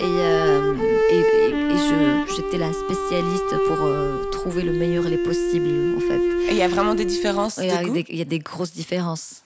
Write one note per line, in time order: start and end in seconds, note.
0.00 0.75 G4
0.78 1.51 A4
1.51 2.26 D4
2.26 4.51 G4
4.52 7.47 F4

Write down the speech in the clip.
Euh, et, et, et, je, j'étais la spécialiste pour euh, trouver le meilleur lait possible, en fait. Il y a vraiment des différences Il y, y, a des grosses différences.